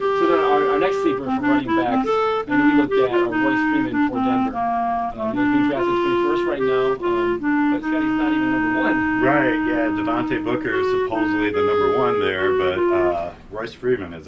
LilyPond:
\new Staff \with { instrumentName = "clarinet" } { \time 4/4 \tempo 4 = 146 g'2. c'8 d'8 | e'8 c'8 a'4 d'4 g'8 f'8 | dis'4. d'8 c'4 ais4~ | ais8 a8 d'4 f'2 |
g'4 f'4 d'4 dis'4~ | dis'1~ | dis'2 fis'4 dis'4 | gis'2 fis'4 f'4 | }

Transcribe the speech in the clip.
So then our, our next sleeper for running backs, I know we looked at uh, Royce Freeman for Denver. Um, you know, he's being drafted 21st right now, um, but Scott, he's not even number one. Right, yeah, Devontae Booker is supposedly the number one there, but uh, Royce Freeman is